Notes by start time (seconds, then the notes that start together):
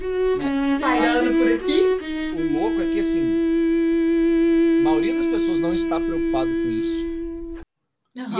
0.00 F#4
0.41 C#4
0.80 D#4
1.19 E4
1.60 F#4
2.00 D#4
2.36 E4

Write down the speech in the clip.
é, pairando por aqui. O louco é que, assim, a maioria das pessoas não está preocupado com isso. Uhum.